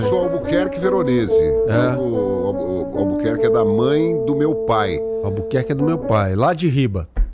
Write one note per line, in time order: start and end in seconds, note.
0.01 0.21 B3
0.21 0.42 C#4
0.43 0.62 D4
0.62 0.81 C#4
0.81 1.23 B3
1.28 1.70 A3
1.71 1.89 D4
1.89 2.10 C#4
2.13 2.51 B3
2.51 2.94 C#4
2.95 3.36 D4
3.36 5.79 A3
5.79 6.00 B3
6.01 6.22 C#4